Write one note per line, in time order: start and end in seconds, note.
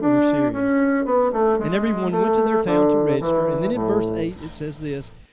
0.00 0.52 D4
0.52 1.05 C#4
1.05 1.31 B3
1.32 1.58 A3
1.58 2.11 G#3
2.11 2.64 A3
2.65 3.18 D3
3.20 3.72 E3
3.72 4.25 A2